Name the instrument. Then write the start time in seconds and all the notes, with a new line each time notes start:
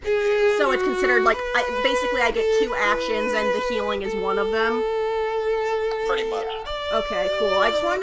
violin
0.04 G#4
0.66 F#4
1.32 B4
2.35 A4
2.67 B4
4.03 A4
6.65 D5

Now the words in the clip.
can do. so it's considered like I basically I get two actions and the healing is one of them. Pretty much. Yeah. Okay, cool. I just wanted